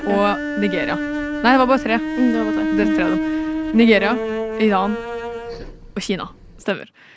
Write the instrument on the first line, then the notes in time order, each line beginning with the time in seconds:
cello
0.00 D4
1.87 D#4
3.74 A3
4.66 A#3